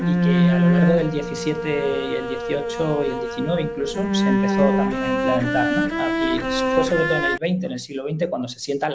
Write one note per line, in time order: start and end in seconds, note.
0.00 0.98 F3
1.00 3.94 A#3
3.94 4.91 G3
4.91 5.41 C4
5.43 5.89 D4
5.89 6.38 E4
6.40 6.89 C4
6.90 7.38 F4